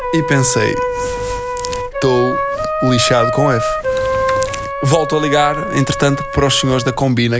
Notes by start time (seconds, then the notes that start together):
0.00 B4
1.93 C#5
2.56 D#5
3.83 C5
4.46 C#5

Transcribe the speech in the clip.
e pensei estou lixado com F. Volto a ligar, entretanto, para os senhores da Combina,